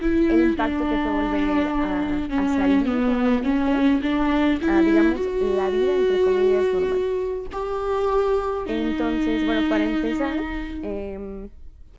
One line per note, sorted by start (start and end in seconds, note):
0.00 0.56 E4
0.56 2.29 D4
2.29 2.85 C#4
2.85 3.43 B3
3.43 4.01 C#4
4.02 4.60 D4
4.60 5.15 E4
5.15 7.46 F#4
7.52 8.65 G4
8.65 10.96 D#4